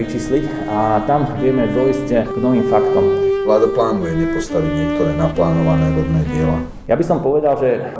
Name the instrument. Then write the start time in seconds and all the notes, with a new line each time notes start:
viola
0.00 D#4
1.36 D4
2.24 G4
4.01 E4
4.48 D4
5.34 C4
6.25 B3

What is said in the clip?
vyčísliť a tam vieme dojsť k novým faktom. Vláda plánuje nepostaviť niektoré naplánované vodné diela. Ja by som povedal, že